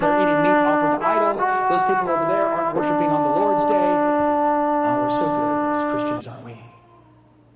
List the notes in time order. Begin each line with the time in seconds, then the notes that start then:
0.00 D4
1.00 E4
1.38 F#4
2.06 E4
2.77 D4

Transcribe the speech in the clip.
They're eating meat offered to idols. Those people over there aren't worshiping on the Lord's day. Oh, we're so good as Christians, aren't we?